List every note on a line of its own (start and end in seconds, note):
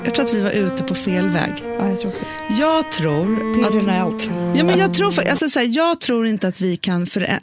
0.00 0.53 A#3
0.53 1.06 C4
1.07 1.60 D4
1.61 2.14 A#3
2.16 3.23 D#4
3.23 4.28 A3
4.28 5.35 F3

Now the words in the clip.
Jag tror att vi var ute på fel väg. Ja, jag tror också Jag tror Pillerna att... är allt. Ja, men jag, tror, alltså, så här, jag tror inte att vi kan förändra...